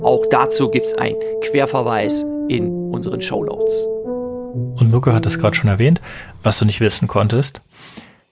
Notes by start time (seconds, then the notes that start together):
0.00 A3
2.01 D4
2.56 F3
3.04 F#3
3.32 G#3
3.56 A3
4.04 B3
4.54 B2
5.05 E3